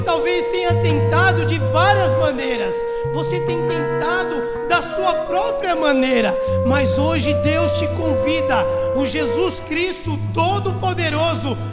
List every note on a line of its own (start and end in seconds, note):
0.00 1.56 A#4
1.58 2.34 C5
2.34 4.88 A#4
4.88 5.26 D#5
5.26 5.65 C#5
5.70 7.21 C5
7.21 7.98 D5
7.98 9.13 C5
9.13 9.52 A#4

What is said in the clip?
talvez tenha tentado de várias maneiras, você tem tentado da sua própria maneira, mas hoje Deus te convida, o Jesus Cristo Todo-Poderoso